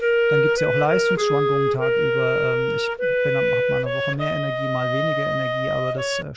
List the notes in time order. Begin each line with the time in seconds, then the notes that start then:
0.00 A#4
0.57 B4
0.87 A#4
1.16 G#4
1.78 A#4
2.98 B4
3.85 C#5
4.18 D#5
5.96 C#5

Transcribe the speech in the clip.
Dann gibt's ja auch Leistungsschwankungen tagüber. Ähm, ich bin, habe mal eine Woche mehr Energie, mal weniger Energie, aber das äh,